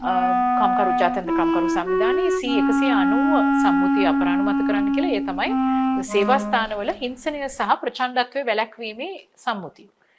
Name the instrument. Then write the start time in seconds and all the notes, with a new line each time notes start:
clarinet
0.00 B3
1.23 E4
1.82 F#4
2.42 C#4
5.44 C4
6.04 G#3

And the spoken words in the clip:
කම්කරු ජාත්‍යන්තර කම්කරු සංවිධානයේ C 190 සම්මුතිය අපරානුමත කරන්න කියලා ඒ තමයි සේවා ස්ථානවල හිංසනය සහ ප්‍රචණ්ඩත්වය වැළැක්වීමේ සම්මුතිය.